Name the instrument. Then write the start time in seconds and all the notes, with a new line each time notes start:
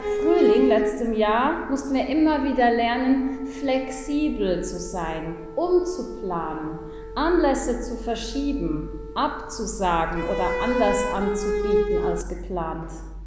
viola
0.00 G#4
1.01 A4
10.16 B4
11.20 G#4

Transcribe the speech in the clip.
Frühling letztem Jahr mussten wir immer wieder lernen, flexibel zu sein, umzuplanen, Anlässe zu verschieben, abzusagen oder anders anzubieten als geplant.